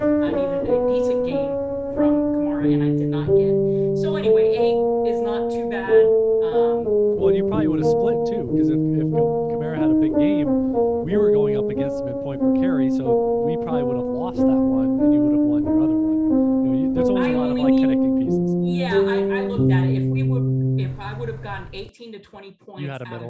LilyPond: \new Staff \with { instrumentName = "tuba" } { \time 4/4 \tempo 4 = 92 d'8 cis'8 b4 cis'4 d'4 | d4 g4. a8 ais4~ | ais4 a4 ais8 gis8 g8 dis8 | ais4 dis4 ais4 dis'8 d'8 |
c'8 ais8 gis4 cis'4 c'4 | ais4 b4 c'4 d'4 | dis'4 c'4 b4 c'4 | f4 g4 c2 | }